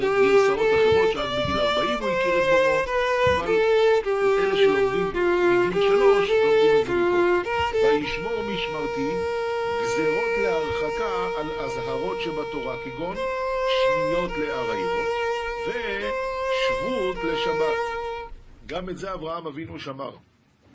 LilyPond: \new Staff \with { instrumentName = "violin" } { \time 4/4 \tempo 4 = 105 g'4 a'4 d''4. c''8~ | c''4 b'4 a'4 g'4~ | g'4 f'4 g'4 a'4 | f'4 ais'8 a'8 ais'2~ |
ais'1~ | ais'2. c''4~ | c''4 ais'2. | c''2 ais'2 | }